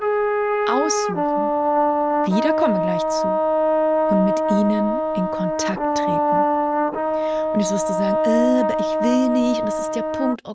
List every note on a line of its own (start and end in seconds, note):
0.00 1.14 G#4
1.14 2.30 D4
2.30 5.76 D#4
5.77 6.92 D4
6.94 10.36 D#4